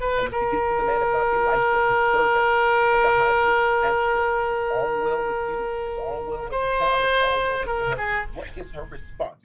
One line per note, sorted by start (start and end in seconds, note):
0.00 0.29 B4
0.31 6.51 A#4
6.51 7.66 C5
7.66 7.95 A#4
7.97 8.26 G#4